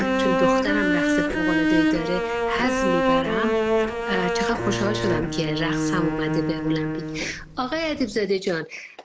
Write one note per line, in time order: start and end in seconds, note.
0.00 0.64 C4
0.64 1.30 D4
1.33 1.95 D#4
1.95 2.60 A#3
2.62 3.25 C4
3.25 3.88 A3
3.88 4.54 A#3
4.57 5.23 A#2
5.23 7.19 D#3